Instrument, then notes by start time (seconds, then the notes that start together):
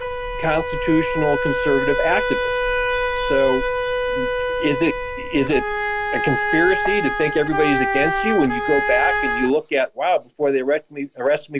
oboe
0.00 B4
5.51 G#4
7.50 G4
8.48 G#4